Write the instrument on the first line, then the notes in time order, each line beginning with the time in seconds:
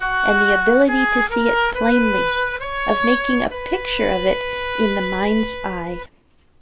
oboe
0.00 F#4
0.87 G#4
1.30 A#4
1.74 B4
2.60 C#5
3.50 B4